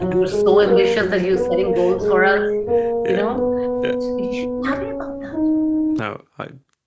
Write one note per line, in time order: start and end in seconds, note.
0.00 0.31 F#3
0.31 0.65 G#3
0.67 1.00 A#3
1.00 1.33 F#3
1.35 1.65 B3
1.65 1.98 A#3
1.99 2.66 G#3
2.67 3.33 A#3
3.35 4.65 B3
4.65 5.32 C#4
5.32 5.99 D#4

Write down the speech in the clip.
you're so ambitious that you're setting goals for us. Yeah. You know, yeah. you should be happy about that. No, I,